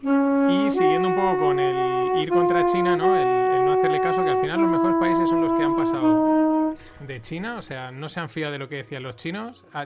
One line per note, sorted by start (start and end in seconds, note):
0.00 0.74 C#4
0.74 2.24 F#4
2.26 2.98 F4
2.98 4.48 F#4
4.50 5.98 E4
5.98 6.73 D#4